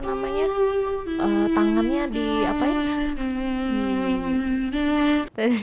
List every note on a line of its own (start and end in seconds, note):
0.03 1.06 G4
1.06 2.11 E4
2.11 3.16 D4
3.16 4.72 C4
4.72 5.25 D4